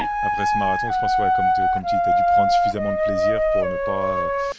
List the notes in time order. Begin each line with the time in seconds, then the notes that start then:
0.00 G#5
0.88 F#5
1.82 F5
2.74 D#5
3.62 C#5